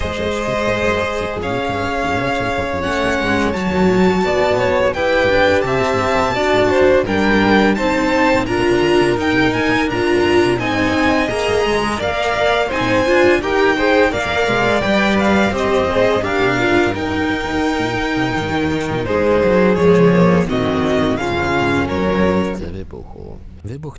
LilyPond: <<
  \new Staff \with { instrumentName = "violin" } { \time 4/4 \tempo 4 = 85 dis''2 f''2 | fis''4 a''2 g''4 | a''2 g''4 a''4 | ais''4 g''8 gis''8 ais''4 gis''4 |
ais''4 f''4 gis''4 g''4 | f''4 g''8 f''8 dis''4 f''4 | g''2. c''4 | cis''4 dis''4 f''4 cis''4 | }
  \new Staff \with { instrumentName = "violin" } { \time 4/4 c''2 cis''2~ | cis''2 d''8 cis''8 b'4 | e''4 d''8 c''8 ais'4 c''4 | ais'2. dis''4~ |
dis''4 d''4 c''4 ais'8 c''8 | d''2 c''4 ais'4~ | ais'2. gis'4~ | gis'4 fis'4 f'4 ais'4 | }
  \new Staff \with { instrumentName = "viola" } { \time 4/4 gis'1 | cis'4 fis'2 g'4~ | g'4 fis'4 d'4 dis'4 | f'4 dis'4 f'4 dis'4 |
gis'4 ais'4 dis'8 f'8 g'8 gis'8 | ais'4 b'4 g'8 gis'8 g'8 f'8 | dis'1 | gis8 ais8 c'4 cis'2 | }
  \new Staff \with { instrumentName = "cello" } { \time 4/4 gis2 cis'2 | a8 gis8 fis4 b4 e'8 d'8 | c'4 d'4 g4 c'4 | d'4 dis'4 d'4 c'4 |
ais8 gis8 ais4 c'8 d'8 dis'4 | ais8 gis8 g4 c'4 d'4 | dis'2 dis4 gis8 fis8 | f4 dis4 cis4 fis4 | }
>>